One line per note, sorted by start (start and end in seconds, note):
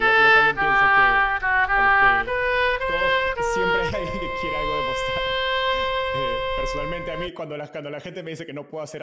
0.00 0.53 A4
0.56 1.40 G4
1.41 1.67 F#4
1.67 2.23 G4
2.27 2.79 B4
2.79 3.35 C5
3.35 3.92 A#4
3.92 7.28 C5